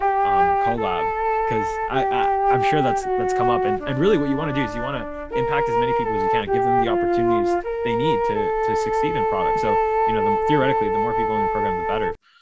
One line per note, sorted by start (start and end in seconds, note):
0.00 0.74 G4
0.76 1.90 A4
1.91 3.01 G4
3.01 3.77 F#4
3.79 5.31 D4
5.31 6.04 A#4
6.04 6.42 A4
6.47 6.85 G4
6.85 7.61 F4
7.64 8.34 A#4
8.34 12.14 A4